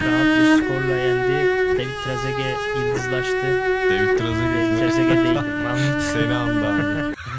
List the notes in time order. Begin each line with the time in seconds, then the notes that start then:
0.00 D#4
0.60 F#4
1.76 G#4
2.98 F#4
4.18 E4
5.35 D4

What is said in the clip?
Rahat bir skorla yendi. David Trezeguet yıldızlaştı. David Trezeguet David mi? Trezeguet değil. Mahmut. Seni andı abi.